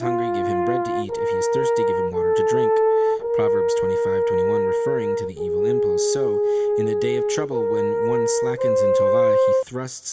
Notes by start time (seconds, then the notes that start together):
0.00 F4
1.08 A#4
2.12 A4
3.20 A#4
5.36 G#4
7.50 A#4
8.57 C5